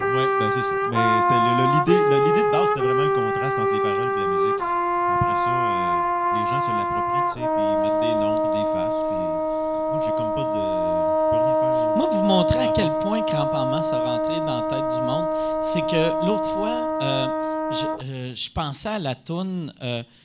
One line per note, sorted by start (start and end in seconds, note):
0.00 0.92 G4
0.94 1.86 F4
1.87 2.78 G#4
2.78 4.59 G4
4.59 7.36 F4
7.37 17.99 D#4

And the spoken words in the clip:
Oui, ben c'est ça. Mais l'idée de base, c'était vraiment le contraste entre les paroles et la musique. Après ça, euh, les gens se l'approprient, tu sais, puis ils mettent des noms, puis des faces, puis... Moi, j'ai comme pas de... Je peux rien faire, là. Moi, vous montrer à quel point Crampe en masse a rentré dans la tête du monde. C'est que l'autre fois, euh, je, euh, je pensais à la toune, euh,